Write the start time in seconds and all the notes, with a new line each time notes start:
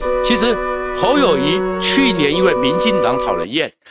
0.00 B3 F#4 B4 D5
1.14 F#3 C#5
1.72 A#4
2.30 B3 B4 D5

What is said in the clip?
其实侯友谊去年因为民进党讨人厌，